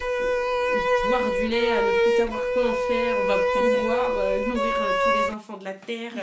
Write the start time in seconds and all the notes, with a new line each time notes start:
0.00 B4
1.51 A#4
2.30 B4
4.55 C#5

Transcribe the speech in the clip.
euh, boire du lait à ne plus savoir quoi en faire. On va pouvoir euh, nourrir tous les enfants de la terre.